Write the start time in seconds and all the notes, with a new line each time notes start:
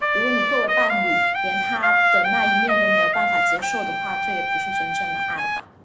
0.01 D5
0.67 D#5
0.89 F5
1.34 G5
1.82 F5
2.23 G5
2.68 D#5
3.13 F5
3.61 G5
5.37 G#5